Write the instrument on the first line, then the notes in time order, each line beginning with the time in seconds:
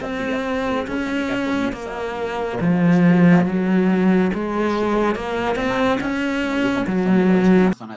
cello
0.00 C4
0.87 C#4
1.72 A#3
2.60 F3
3.45 F#3
4.33 G#3
5.15 A#3
5.55 C4
6.00 C#4
6.86 F#3